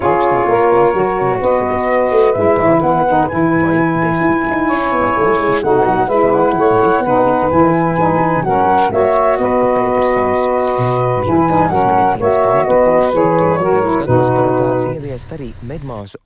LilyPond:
<<
  \new Staff \with { instrumentName = "flute" } { \time 4/4 \tempo 4 = 128 cis''2. dis''4~ | dis''4 e''4 fis''4 gis''4~ | gis''1 | fis''4 e''8 fis''2~ fis''8 |
gis''2 fis''4 e''4 | dis''1 | gis''4 fis''4 e''4 dis''4 | cis''2 b'2 | }
  \new Staff \with { instrumentName = "saxophone" } { \time 4/4 gis'4 ais'2 b'4~ | b'1~ | b'2 cis''2 | fis'4 b'4 cis''4 b'4~ |
b'2 ais'4 cis''4 | b'1~ | b'4 ais'4 cis''4 b'4~ | b'4 ais'4 fis'2 | }
  \new Staff \with { instrumentName = "saxophone" } { \time 4/4 f'2 fis'2~ | fis'4 e'4. dis'8 e'4~ | e'1 | dis'4 e'2 dis'4 |
e'4 dis'4 cis'4 fis'4~ | fis'1 | e'8 dis'8 cis'4 fis'2 | gis'4 fis'8 e'8 dis'2 | }
  \new Staff \with { instrumentName = "tuba" } { \time 4/4 cis'4 ais4 fis4 b4~ | b8 a8 gis8 e8 b4 e4~ | e4 e'8 dis'8 cis'8 b8 a8 gis8 | a8 fis8 gis4 a4 b4 |
e2 fis4 ais4 | b2. b,4 | e4 fis4 ais4 b4 | e4 fis4 b,2 | }
>>